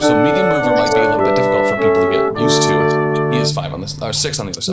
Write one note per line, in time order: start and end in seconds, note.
0.00 0.29 D4
0.00 0.59 A4
0.00 0.88 D5
0.00 1.18 F#5
0.31 0.60 C#4
0.59 0.88 B3
0.59 1.75 D4
0.88 1.16 A3
0.88 1.19 C#5
1.16 1.74 G3
1.16 1.78 B4
1.16 2.34 E5
1.75 2.36 A3
1.75 2.34 C#4
1.81 2.06 A4
2.06 2.35 G4
2.34 3.54 D3
2.34 3.54 A3
2.34 3.53 F#4
2.34 3.52 D5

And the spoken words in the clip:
So medium mover might be a little bit difficult for people to get used to. He is five on this, or six on the other side.